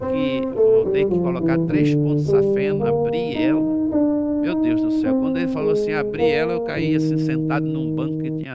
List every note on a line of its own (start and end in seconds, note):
0.01 0.55 C4
0.55 0.83 A3
0.84 1.09 G3
1.09 1.37 F3
1.40 1.68 E3
1.68 2.24 D3
2.26 2.79 G3
2.79 3.34 A#3
3.34 3.90 D#4
3.91 4.47 D4
4.47 5.03 D#4
5.04 5.58 C4
5.58 6.15 G#3
6.18 6.74 A#3
6.76 8.44 D#3